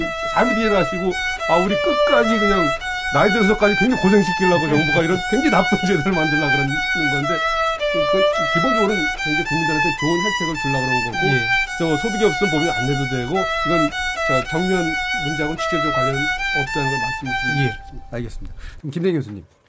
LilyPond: \new Staff \with { instrumentName = "violin" } { \time 4/4 \tempo 4 = 108 e''2 fis''8 e''8 d''4 | e''4 fis''4. g''8 a''4~ | a''8 g''8 fis''2 g''4 | fis''4 e''4 d''4 e''4 |
fis''8 g''8 a''4 b''4 a''4 | g''4 fis''2. | e''4 fis''8 e''8 fis''2 | e''4 fis''8 g''8 a''4 g''4 | }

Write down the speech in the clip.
잘못 이해를 하시고 아 우리 끝까지 그냥 나이 들어서까지 굉장히 고생시키려고 정부가 이런 굉장히 나쁜 제도를 만들려 그러는 건데 그, 그 기본적으로는 굉장히 국민들한테 좋은 혜택을 주려 그러는 거고 예. 저 소득이 없으면 보면 안 내도 되고 이건 저 정년 문제하고는 직접적 관련 없다는 걸 말씀드리고 예. 싶습니다. 알겠습니다. 그럼 김대 교수님.